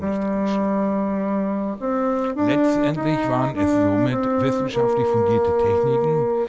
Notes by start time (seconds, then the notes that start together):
0.00 G3
1.79 C4
2.34 D4
2.95 D#4
3.54 D4
4.10 C4
4.73 A#3